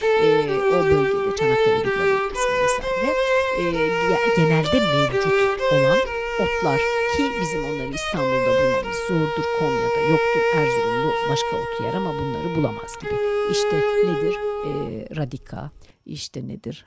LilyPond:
\new Staff \with { instrumentName = "violin" } { \time 4/4 \tempo 4 = 129 a'4 g'2 a'4 | g'4 b'4 c''2 | ais'2 d''4 g'4 | c''4 ais'2.~ |
ais'4 dis''8 c''4. ais'4~ | ais'1~ | ais'1 | gis'1 | }